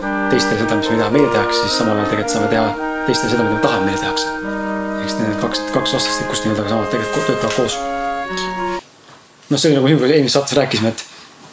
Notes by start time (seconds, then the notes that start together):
0.00 G3 D4 G4 A#4
0.56 D#3 D#4
0.84 A4 C5
1.10 A#3 F4 A#4 D5
1.65 C4 D#4 D#5
1.95 A4
2.20 A#3 D4 A#4 F5
2.74 D#4 G5
3.28 D#3
4.42 G3 D#5
5.51 G#3 G#4 C5
6.61 G#4 C5 D#5
7.70 C#3 C#5 F5
8.25 F#3 F#4 A#5
8.55 F4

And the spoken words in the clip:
teistele seda, mis me ei taha meile tehakse, siis samal ajal tegelikult saame teha teistele seda, mida me tahame, meile tehakse. eks need kaks, kaks vastastikust nii-öelda, samad tegelikult töötavad koos noh, see oli nagu Hugo eelmises saates rääkisime, et,